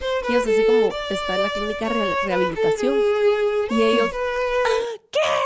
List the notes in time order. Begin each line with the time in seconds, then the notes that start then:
0.01 C5
0.22 B4
0.45 A4
0.90 D5
1.84 C#5
2.29 B4
2.55 A4
2.77 G#4
3.68 C#5
4.11 B4